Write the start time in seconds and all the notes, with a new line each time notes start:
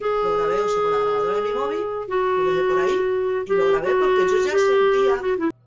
0.01 G#4
2.08 F#4
3.46 G4
3.82 F#4
4.50 G4
5.19 F#4
5.37 E4